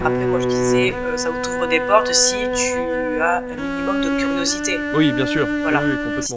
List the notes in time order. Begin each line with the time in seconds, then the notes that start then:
0.00 B2
0.91 B3
3.57 C#4
4.47 D4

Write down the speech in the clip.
Après, moi je disais, euh, ça t'ouvre des portes si tu as un minimum de curiosité. Oui, bien sûr. Voilà. Oui, oui, Si complètement.